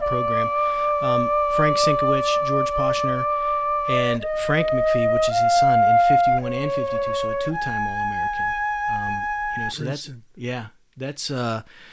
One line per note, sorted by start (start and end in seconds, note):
0.00 4.17 D5
4.19 5.29 D#5
5.29 6.40 F5
6.41 7.49 C#5
7.49 9.72 G#5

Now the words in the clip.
program. Um, Frank Sinkwich, George Poschner, and Frank McFee, which is his son, in 51 and 52, so a two-time All-American. Um, you know, so that's yeah, that's uh,